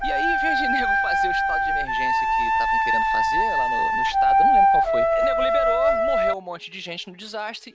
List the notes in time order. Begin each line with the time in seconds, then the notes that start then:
0.00 G5
1.85 A5
4.11 G5
4.84 E5